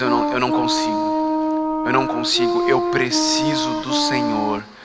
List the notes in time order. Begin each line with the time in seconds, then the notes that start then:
0.00 D4
0.42 D#4
2.31 F4
3.06 D#4
3.84 D4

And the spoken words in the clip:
eu não, eu não consigo. Eu não consigo, eu preciso do Senhor.